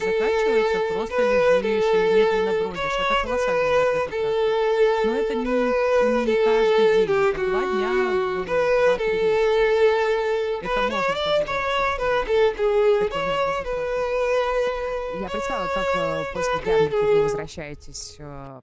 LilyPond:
\new Staff \with { instrumentName = "violin" } { \time 4/4 \tempo 4 = 110 a'2 b'4 a'4~ | a'4 cis''4 b'4. a'8~ | a'2 b'4. a'8~ | a'4 g'8 fis'2 b'8~ |
b'8 a'2. b'8 | cis''8 d''8 cis''4 b'8 a'8 gis'4 | cis''4 b'2. | cis''2 b'8 a'8 gis'4 | }